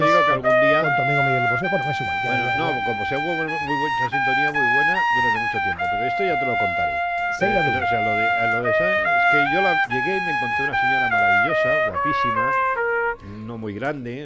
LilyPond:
\new Staff \with { instrumentName = "trumpet" } { \time 4/4 \tempo 4 = 146 d''4 dis''4 f''2 | g''1~ | g''8 gis''8 ais''4 g''4 gis''4 | ais''4 gis''8 g''8 f''2~ |
f''2 g''4 f''4~ | f''4 dis''4 f''4 g''4 | gis''2 g''4 f''4 | dis''4 cis''4 c''4 ais'4 | }